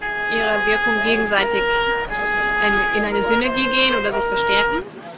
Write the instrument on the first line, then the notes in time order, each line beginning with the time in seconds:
oboe
0.00 G#4
1.38 A#4
2.09 G#4
3.10 A#4
3.43 C5
4.12 A#4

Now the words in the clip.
ihre Wirkung gegenseitig in eine Synergie gehen oder sich verstärken.